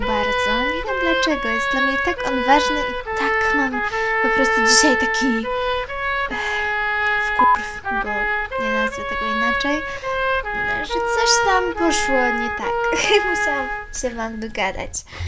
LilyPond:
\new Staff \with { instrumentName = "oboe" } { \time 4/4 \tempo 4 = 138 b'2 c''4 cis''4~ | cis''4 b'2 a'4~ | a'8 gis'8 a'2.~ | a'8 b'4 cis''4 gis'4.~ |
gis'2 g'8 gis'4 c''8~ | c''8 cis''2~ cis''8 c''4 | gis'4 ais'2 gis'4~ | gis'4 ais'4 gis'2 | }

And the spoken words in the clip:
bardzo. Nie wiem dlaczego, jest dla mnie tak on ważny i tak mam po prostu dzisiaj taki wkurw, bo nie nazwę tego inaczej, że coś tam poszło nie tak. Musiałam się Wam wygadać.